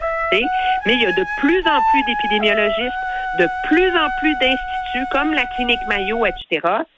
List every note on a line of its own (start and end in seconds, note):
0.00 0.39 E5
0.40 0.79 F#5
0.79 1.59 G#5
1.63 2.01 A5
2.01 2.40 G#5
2.40 2.80 E5
2.80 6.40 F#5